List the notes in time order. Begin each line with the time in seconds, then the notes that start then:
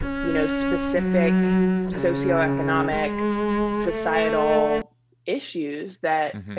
0.01 C#4
0.96 F#3
1.97 C#3
2.91 G#3
3.87 A3